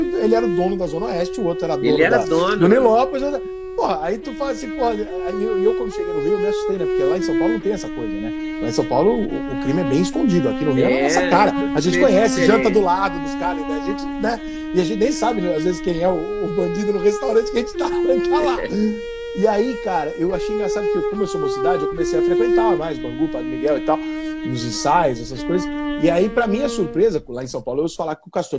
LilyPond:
\new Staff \with { instrumentName = "viola" } { \time 4/4 \tempo 4 = 71 f'4 fis'2.~ | fis'4 dis'4 fis'4 gis'4 | fis'8 e'8 dis'2 cis'4 | c'4 cis'4 c'4 cis'4~ |
cis'4 dis'2 gis'4~ | gis'4 f'4 ais'2 | gis'4 g'4 f'4 dis'4~ | dis'2 d'4 ais4 | }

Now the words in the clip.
ele era dono da Zona Oeste, o outro era dono ele era da, dono. do Nilópolis. Porra, aí tu fala assim, porra, aí eu, eu, quando cheguei no Rio, eu me assustei, né? Porque lá em São Paulo não tem essa coisa, né? Lá em São Paulo o, o crime é bem escondido. Aqui no Rio é, é a nossa cara. A gente conhece, diferente. janta do lado dos caras, né? A gente, né? E a gente nem sabe, né, às vezes, quem é o, o bandido no restaurante que a gente tá, tá lá. E aí, cara, eu achei engraçado, porque como eu sou mocidade, eu comecei a frequentar mais Bangu, Padre Miguel e tal, nos ensaios, essas coisas. E aí, para minha surpresa, lá em São Paulo, eu ouço falar que o Castor